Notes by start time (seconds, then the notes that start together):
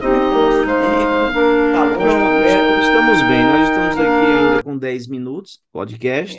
0.00 C4 D#4 G4 D#5
0.32 A#3
0.64 G#3 C5 F5
1.31 A#3 D4 A#4
1.98 D#3 D#4 G5
3.29 D#4
3.95 A#3 D4 F5
4.28 G#4